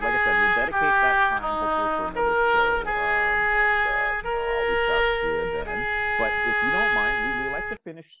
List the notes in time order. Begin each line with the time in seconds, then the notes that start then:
0.00 G#4
0.71 G4
1.40 D#4
2.15 A#4
2.85 G#4
4.24 A#4
5.65 G#4